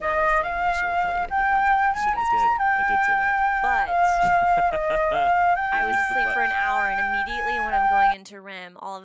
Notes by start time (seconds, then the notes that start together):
0.00 D#5
0.42 F5
1.30 G5
1.93 G#5
2.15 A#5
2.58 G5
3.86 F5
4.71 D#5
5.13 F5
5.55 G5
7.26 G#5
7.70 G5